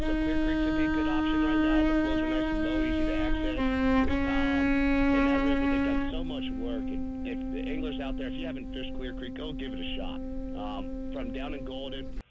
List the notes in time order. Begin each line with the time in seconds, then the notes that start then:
0.00 D#4
3.56 C4
4.08 C#4
6.09 C4